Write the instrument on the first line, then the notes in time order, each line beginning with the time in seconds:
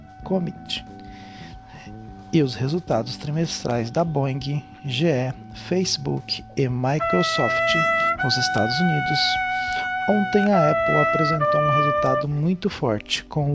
trumpet
0.00 F#5
6.99 E5
8.17 F#5
10.52 E5
11.39 D5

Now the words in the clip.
Committee e os resultados trimestrais da Boeing, GE, Facebook e Microsoft nos Estados Unidos. Ontem a Apple apresentou um resultado muito forte, com